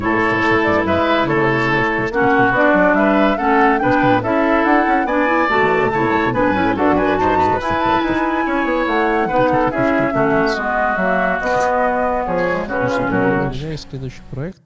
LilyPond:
<<
  \new Staff \with { instrumentName = "flute" } { \time 4/4 \tempo 4 = 142 cis''4. d''8 e''4 cis''4~ | cis''4 fis''4 d''4 e''4 | fis''4 g''4 e''4 fis''4 | gis''4 a''2 gis''4 |
fis''8 gis''8 a''4 gis''8 a''8 gis''4~ | gis''4 fis''2 e''4~ | e''4 dis''4 e''4 dis''4~ | dis''4 cis''4 b'4 ais'4 | }
  \new Staff \with { instrumentName = "oboe" } { \time 4/4 a'2 b'4 a'4~ | a'4 fis'2 b'4 | a'4 b'4 a'2 | d''2 cis''4 b'4 |
a'8 b'8 c''8 b'2~ b'8 | cis''2 b'8 a'8 gis'4 | fis'1~ | fis'4 gis'4 fis'8 f'8 fis'4 | }
  \new Staff \with { instrumentName = "clarinet" } { \time 4/4 e'1~ | e'4 cis'4 d'2 | cis'4 d'4 e'2 | d'8 e'8 fis'4 e'4 d'8 e'8 |
fis'2 e'2~ | e'2 dis'4 e'4 | cis'4 b4 ais4 b4~ | b4. gis8 cis'2 | }
  \new Staff \with { instrumentName = "bassoon" } { \time 4/4 a,4 a4 gis4 a4~ | a4 ais4 b8 fis8 g4 | a4 b4 cis'4 d'8 cis'8 | b4 a2 b8 cis'8 |
d'4 dis'4 e'4 dis'4 | cis'8 b8 a4 b4 cis'4 | a4 gis4 fis4 b4~ | b4 f4 cis4 fis4 | }
>>